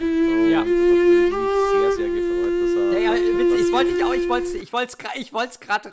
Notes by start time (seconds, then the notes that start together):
0.00 E4
0.65 F4
1.31 G4
1.95 F4